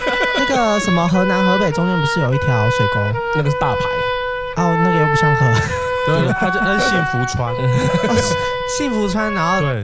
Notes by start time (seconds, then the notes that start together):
0.00 B4
0.54 C#5
1.13 B4
1.70 A#4
2.31 B4
3.13 A#4
3.44 B4
4.57 A4
5.69 B4
6.28 F#4
7.46 B4
9.16 C#5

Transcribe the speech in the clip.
那个什么河南河北中间不是有一条水沟？那个是大牌，哦，那个又不像河，对，他就它是幸福川，幸福川，然后对。